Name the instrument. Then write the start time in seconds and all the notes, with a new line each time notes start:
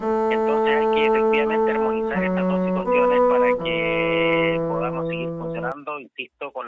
bassoon
0.00 A3
2.14 F#3
2.84 B3
3.58 E3